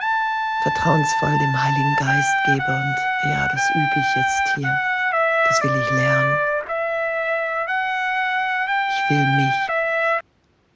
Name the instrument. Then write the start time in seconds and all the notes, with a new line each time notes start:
trumpet
0.00 A5
2.06 G5
2.58 F#5
3.56 G5
4.62 F#5
5.12 E5
5.60 D5
6.68 E5
7.67 F#5
8.67 G5
9.68 E5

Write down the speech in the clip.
vertrauensvoll dem Heiligen Geist gebe und ja, das übe ich jetzt hier, das will ich lernen. Ich will mich